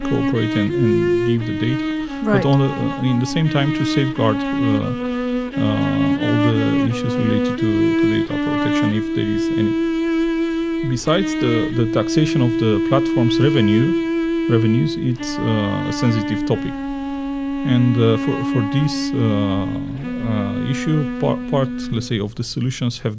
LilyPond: \new Staff \with { instrumentName = "viola" } { \time 4/4 \tempo 4 = 87 cis'8 dis'8 f'4 dis'4 cis'4~ | cis'4 dis'4 cis'4 b4 | cis'4 d'8 cis'8 b4 e'4 | d'4 e'2. |
dis'4 e'2.~ | e'2 d'2 | cis'1~ | cis'4 b2. | }